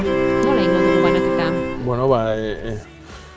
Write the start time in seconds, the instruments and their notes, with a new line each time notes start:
0.00 cello C3, viola G3, violin C5
0.06 violin E4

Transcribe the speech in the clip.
Nola ingo dugu banaketa? Bueno, ba, e, e,